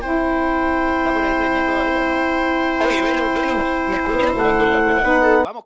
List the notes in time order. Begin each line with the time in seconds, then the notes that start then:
0.00 C4 E4 C5 G5
4.10 B3
4.34 A3 F#5
5.02 B3 D#4 B4
5.21 A4